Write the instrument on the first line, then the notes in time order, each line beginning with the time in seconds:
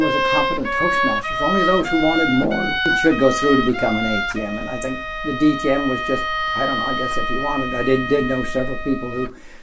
oboe
0.00 C5
0.64 C#5
1.22 D#5
1.84 F5
2.50 F#5
3.10 D#5
3.72 F5
4.34 D#5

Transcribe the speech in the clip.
was a competent Toastmasters. Only those who wanted more should go through to become an ATM. And I think the DTM was just I don't know. I guess if you wanted, I did did know several people who